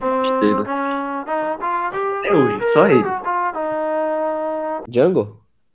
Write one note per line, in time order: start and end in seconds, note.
0.01 0.65 C4
0.65 1.26 C#4
1.26 1.58 D#4
1.61 1.92 F4
1.92 2.25 G4
2.27 2.59 G#4
2.59 2.90 A#4
2.90 3.04 G#4
3.04 3.20 F#4
3.24 3.53 F4
3.53 4.82 D#4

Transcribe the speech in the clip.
velho. Até hoje, só ele. Django?